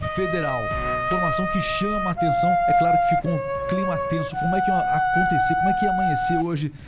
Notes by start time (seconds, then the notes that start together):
0.00 D#5
2.15 F5
3.23 C#5
4.30 F#5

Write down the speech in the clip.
Federal. Informação que chama a atenção, é claro que ficou um clima tenso. Como é que ia acontecer, como é que ia amanhecer hoje